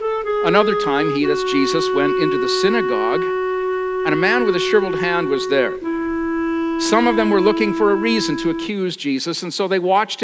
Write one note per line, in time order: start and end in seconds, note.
0.00 0.24 A4
0.24 1.21 G#4
1.21 5.80 F#4
5.81 8.70 E4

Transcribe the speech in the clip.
Another time, he, that's Jesus, went into the synagogue, and a man with a shriveled hand was there. Some of them were looking for a reason to accuse Jesus, and so they watched